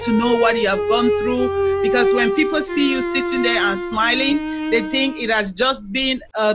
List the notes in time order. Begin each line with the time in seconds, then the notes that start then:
0.00 A#4
0.71 G#4
1.36 G4
2.67 F4
3.99 D#4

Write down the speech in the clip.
to know what you have gone through. Because when people see you sitting there and smiling, they think it has just been a